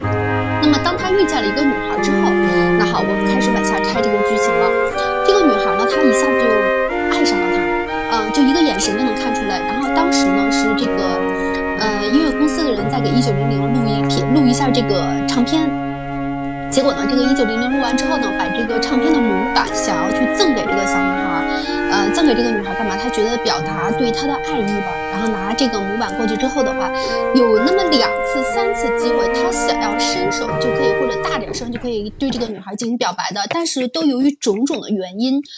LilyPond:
<<
  \new Staff \with { instrumentName = "trumpet" } { \time 4/4 \tempo 4 = 61 gis'4 c''4 d''4 dis''4 | f''4 g''4 dis''4 f''4 | g''4 gis''4 f''4 dis''4~ | dis''4 f''2.~ |
f''4. fis''8 gis''4 fis''4 | dis''4 f''8 fis''8 gis''4 g''4~ | g''1 | f''4. dis''8 f''4 dis''4 | }
  \new Staff \with { instrumentName = "flute" } { \time 4/4 dis'4 gis'2 ais'4 | c''4 d''4 c''4 ais'4~ | ais'4 gis'2 ais'4 | gis'1~ |
gis'2. ais'4 | gis'2 ais'2~ | ais'2. c''4~ | c''4 ais'2. | }
  \new Staff \with { instrumentName = "viola" } { \time 4/4 c'4 dis'4 f'4 dis'4 | gis'4 g'2 f'4 | dis'2 cis'2 | c'4 cis'2.~ |
cis'2 dis'4 cis'4 | dis'4 cis'8 dis'8 f'4 dis'4~ | dis'1~ | dis'4. d'16 c'16 d'4 g'4 | }
  \new Staff \with { instrumentName = "double bass" } { \time 4/4 gis,4 gis4 g8 f8 g4 | gis8 ais8 b4 c'4 d'4 | dis'4 c'4 cis'4 fis4 | gis4 cis2.~ |
cis4 cis'4 c'4 ais4 | c'4 cis'4 d'4 dis'4 | dis4 dis'4. d'8 c'8 ais8 | gis4 ais2 dis4 | }
>>